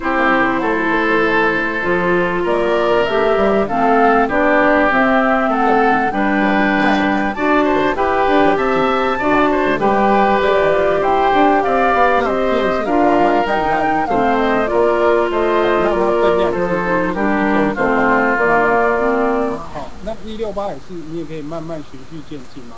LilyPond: <<
  \new Staff \with { instrumentName = "flute" } { \time 4/4 \tempo 4 = 98 c''1 | d''4 e''4 f''4 d''4 | e''4 fis''4 g''2 | a''4 g''4 a''2 |
g''4 d''4 g''4 f''4 | dis''4 f''4 g''4 f''8 dis''8 | d''4 dis''4 d''4 c''4 | ais'4 c''4 d''2 | }
  \new Staff \with { instrumentName = "oboe" } { \time 4/4 g'4 a'2. | ais'2 a'4 g'4~ | g'4 a'4 b'2 | d''8 c''8 b'4 e''4 d''8 c''8 |
b'2 c''4 d''4 | c''4 ais'2 c''4 | ais'4 c''4 ais'4 a'4 | g'4 f'2. | }
  \new Staff \with { instrumentName = "clarinet" } { \time 4/4 e'2. f'4~ | f'4 g'4 c'4 d'4 | c'2 d'2 | fis'4 g'2 fis'4 |
g'1~ | g'4 f'4 dis'4 c'4 | f'2.~ f'8 dis'8 | d'4 c'4 ais4 c'4 | }
  \new Staff \with { instrumentName = "bassoon" } { \time 4/4 c'4 a2 f4 | ais4 a8 g8 a4 b4 | c'4 a4 g2 | d'4 e'8 d'8 c'4 d'4 |
g4 g'8 f'8 e'8 d'8 c'8 b8 | c'4 d'4 dis'4 a4 | ais4 a4 ais4 f4 | g4 a4 ais2 | }
>>